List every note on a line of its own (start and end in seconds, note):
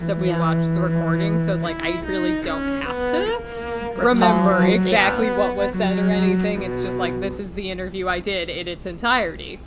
0.00 1.64 E3
1.66 2.04 E4
2.04 2.45 D#4
2.45 2.84 C#4
2.84 3.25 B3
3.28 4.11 A#3
4.11 4.94 F#3
4.94 5.72 B3
5.72 6.55 F#3
6.57 7.39 B2